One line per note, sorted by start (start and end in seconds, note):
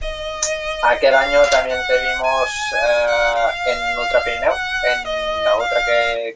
0.01 1.10 D#5
1.10 1.66 F5
1.70 2.23 F#5
2.23 3.07 G#5
3.07 3.35 F#5
3.35 4.47 F5
4.50 5.05 F#5
5.05 5.60 D#5
5.60 6.16 F5